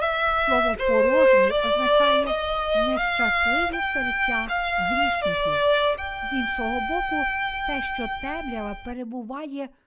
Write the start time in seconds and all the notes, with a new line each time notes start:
0.00 E5
0.79 C5
1.50 D5
2.26 D#5
2.97 F5
3.72 G5
4.48 F5
5.21 D5
5.97 G5